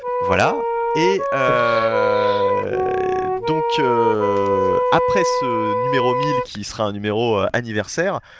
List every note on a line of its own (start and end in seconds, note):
0.00 0.38 B4
0.40 1.16 A#4
1.16 1.89 C#5
1.89 2.65 B4
2.66 3.40 F#4
3.40 4.16 A#4
4.18 6.46 B4